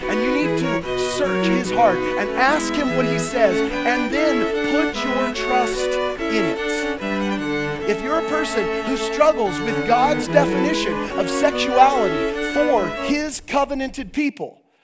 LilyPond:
<<
  \new Staff \with { instrumentName = "violin" } { \time 4/4 \tempo 4 = 146 b'4. cis''8 dis''4 cis''4 | b'2 e''2~ | e''8 fis''8 g''4 e''4 fis''4 | e''4 fis''4 d''4 e''4 |
fis''4 e''8 fis''16 g''16 fis''4 e''4~ | e''2. fis''4~ | fis''4 b'2 cis''4 | d''4 e''4 fis''4 e''4 | }
  \new Staff \with { instrumentName = "violin" } { \time 4/4 fis'4 gis'8 ais'8 b'4 ais'4 | fis'2 e'4 gis'4 | a'4 b'4 a'2 | b'4 cis''4 b'4 a'4~ |
a'4 b'4 a'2~ | a'1~ | a'4 gis'8 a'8 b'4 fis'4~ | fis'8 b'8 a'4. b'4 cis''8 | }
  \new Staff \with { instrumentName = "viola" } { \time 4/4 dis'4 e'4 fis'4. e'8 | dis'4. cis'8 b2 | cis'4 d'4 e'4 d'4 | b4 fis'2 e'4 |
d'8 cis'8 d'2 cis'4~ | cis'2. d'8 cis'8 | b4 e'4. d'8 cis'4 | b8 g'8 fis'8 e'8 d'4. cis'8 | }
  \new Staff \with { instrumentName = "cello" } { \time 4/4 b4 e4 b,4 fis4 | b,4 b8 a8 gis4 e4 | a4 b4 cis'4 d'4 | gis4 a4 b4 cis'4 |
d'4 g4 d4 a4~ | a2. d4 | dis4 e8 fis8 gis4 ais4 | b4 cis'4 d'8 b8 gis8 ais8 | }
>>